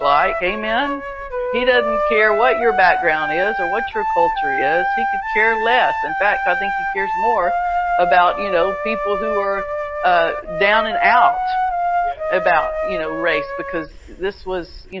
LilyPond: \new Staff \with { instrumentName = "flute" } { \time 4/4 \tempo 4 = 138 e''4 cis''2 b'4 | d''4 e''4 fis''4 g''4~ | g''4 a''4 g''2 | a''2 g''2 |
a''4 f''2 d''4~ | d''1 | dis''4 f''4 fis''4 f''4 | dis''2 cis''2 | }